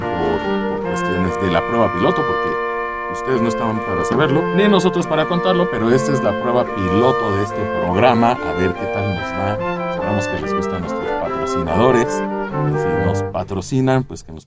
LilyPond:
<<
  \new Staff \with { instrumentName = "oboe" } { \time 4/4 \tempo 4 = 144 ais'2 c''4 d''4~ | d''1 | c''4 d''4 c''2 | d''2 c''2 |
d''2 c''4 d''8 e''8 | f''4 g''2 a''8 g''8 | a''4 d''8 e''8 f''4 e''4 | d''4 c''8 ais'8 a'8 g'4. | }
  \new Staff \with { instrumentName = "horn" } { \time 4/4 f'4 g'8 ais'4 a'8 ais'4~ | ais'1 | c''4 ais'4 a'2 | ais'2 c''2 |
ais'2 c''4 ais'4 | a'4 d''4 c''2~ | c''4 ais'4 a'4 g'4 | a'4. g'8 fis'4 d'4 | }
  \new Staff \with { instrumentName = "trombone" } { \time 4/4 d'2 f'2~ | f'1~ | f'1~ | f'1~ |
f'1~ | f'2 e'4 f'8 e'8 | d'4 g'4 c'8 d'8 e'8 c'8 | a8 d'4. c'8 ais4. | }
  \new Staff \with { instrumentName = "double bass" } { \time 4/4 ais8 a8 g4 f4 ais4~ | ais1 | a4 ais4 f2 | ais2 a2 |
ais2 a4 ais8 c'8 | d'8 c'8 ais4 c'4 f4 | fis4 g4 a8 b8 c'4 | fis4 g4 d4 g,4 | }
>>